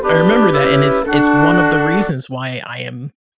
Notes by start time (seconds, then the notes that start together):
0.00 B3 D4 G4 B4
0.51 C#4 E4
1.04 D4 F#4 A4